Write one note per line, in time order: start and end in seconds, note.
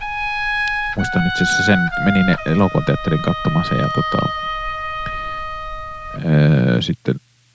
0.00 0.95 G#5
0.98 1.90 F#5
1.90 2.37 F5
2.37 6.18 D#5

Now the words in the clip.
Muistan itse asiassa sen, menin elokuvateatterin katsomaan sen ja tota, ee, sitten